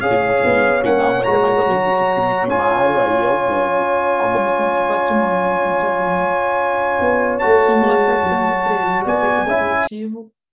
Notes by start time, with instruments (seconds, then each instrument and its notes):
0.00 tuba C#4, trombone G#4, horn C#5, trumpet F5
0.43 tuba B3
0.81 tuba A#3, trombone C#4, trumpet F#5
1.23 tuba G#3, trombone F#4, trumpet A#5
1.66 tuba F#3
2.46 tuba C#4, trombone F4, trumpet G#5
7.00 tuba B3
7.39 tuba A3, trombone F#4, trumpet A5
7.81 tuba G#3
8.23 tuba F#3
9.05 tuba B3, horn D5, trumpet G#5
9.46 tuba C#4, trombone E4, horn E5